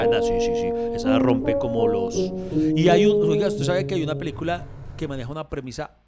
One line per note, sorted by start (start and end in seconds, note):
0.00 1.04 A#3
1.04 1.40 C4
1.43 1.76 C#4
1.76 2.13 A#3
2.14 2.50 F#3
2.51 2.86 D#3
2.86 3.57 G#3
3.57 4.29 C#3